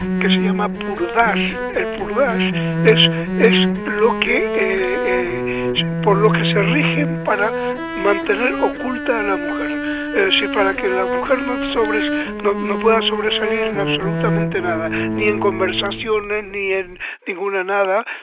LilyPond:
\new Staff \with { instrumentName = "cello" } { \time 4/4 \tempo 4 = 120 fis4. gis8 ais8 fis8 b8 a8 | gis8 fis8 e4. fis4 gis8~ | gis8 a4 b4 b,4 e8~ | e2~ e8 b4 e'8~ |
e'8 cis'4 d'2~ d'8~ | d'8 cis'4 b4 cis'4 d'8~ | d'8 gis2 a4 d8 | e4 a,2. | }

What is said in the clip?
que se llama purdash. El purdash es, es lo que, eh, eh, por lo que se rigen para mantener oculta a la mujer, es decir, para que la mujer no, sobres, no, no, pueda sobresalir en absolutamente nada, ni en conversaciones, ni en ninguna nada,